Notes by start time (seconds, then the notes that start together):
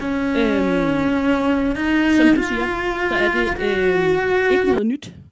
0.00 C#4
1.75 D#4
2.36 F4
3.56 F#4